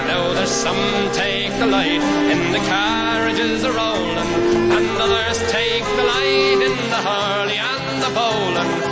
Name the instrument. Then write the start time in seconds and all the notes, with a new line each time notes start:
viola
0.00 A#3
1.54 C4
1.84 D4
2.42 D#4
4.29 F4
4.89 G4
5.22 A#4
5.84 G#4
6.12 G4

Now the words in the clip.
Now there's some take the light in the carriages bowling.